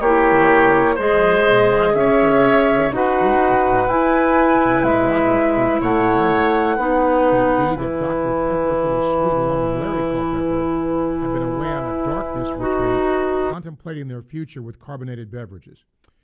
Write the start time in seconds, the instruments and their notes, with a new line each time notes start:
0.00 bassoon A#3, clarinet E4, oboe G4, flute C#5
0.95 bassoon G#3, clarinet G#4, oboe C5, flute D#5
1.93 bassoon C#4, oboe C#5, flute E5
2.91 bassoon D#4, clarinet F#4, oboe B4, flute F#5
3.87 bassoon E4, clarinet E4, flute G#5
4.83 bassoon G#3, flute E5
5.80 bassoon A3, oboe C#5, flute F#5
6.76 bassoon B3, clarinet D#4, oboe B4
7.75 bassoon E3, clarinet E4, flute G#5
11.61 bassoon E4
12.58 bassoon D#4, clarinet F#4